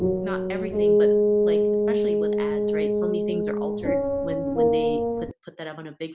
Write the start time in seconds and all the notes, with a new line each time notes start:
0.00 F#3
0.72 G#3
3.84 C#4
4.55 A#3